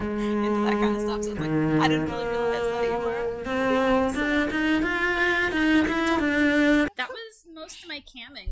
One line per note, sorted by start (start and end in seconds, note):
0.00 1.36 G#3
1.38 2.07 D#3
2.07 3.45 A#3
3.45 4.14 C4
4.14 4.49 D4
4.50 4.82 D#4
4.82 5.51 F4
5.51 5.86 D#4
5.87 6.19 E4
6.19 6.88 D4